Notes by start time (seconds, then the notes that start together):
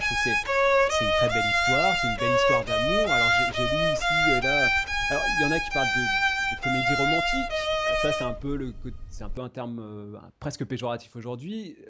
0.00 G#5
0.46 C#5
0.89 D#5
1.29 F5
2.18 C#5
2.67 D#5
3.06 F5
3.54 D#5
4.00 F5
4.41 G5
4.87 G#5
5.70 G5
6.62 F5
7.49 D#5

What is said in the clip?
Je trouve c'est c'est une très belle histoire, c'est une belle histoire d'amour. Alors j'ai lu ici et là, alors il y en a qui parlent de, de comédie romantique. Ça, c'est un peu le, c'est un peu un terme euh, presque péjoratif aujourd'hui.